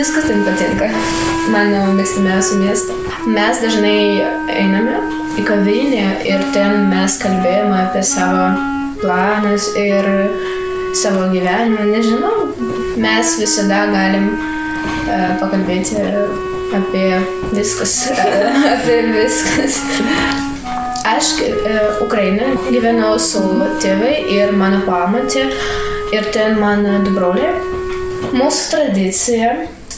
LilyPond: \new Staff \with { instrumentName = "clarinet" } { \time 4/4 \tempo 4 = 67 dis'4 e'4 fis'4. e'8 | dis'2. cis'4 | b4 cis'4 gis'4 fis'4~ | fis'4 gis'4 fis'8 e'8 dis'4~ |
dis'2 fis'2 | b8 cis'8 dis'4 cis'4 b8 dis'8 | gis'4 fis'8 e'8 dis'4 fis'4 | gis'2 fis'2 | }